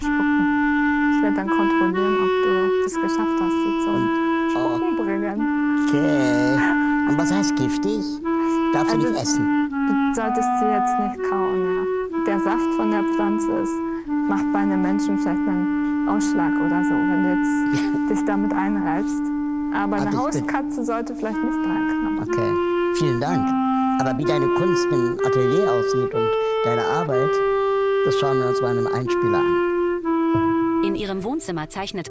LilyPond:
\new Staff \with { instrumentName = "clarinet" } { \time 4/4 \tempo 4 = 62 d'4. e'8 fis'4 e'4~ | e'4. d'2~ d'8~ | d'8 e'4 d'8 cis'8 b4 fis'8~ | fis'8 e'2 d'4.~ |
d'1~ | d'2 dis'4 f'4 | c'4 f'4 g'4 a'4 | g'2 f'4 e'4 | }